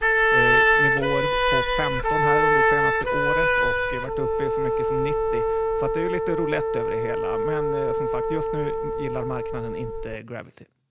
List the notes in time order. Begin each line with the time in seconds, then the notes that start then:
0.00 A4
1.01 B4
2.03 A4
3.05 B4
4.06 A4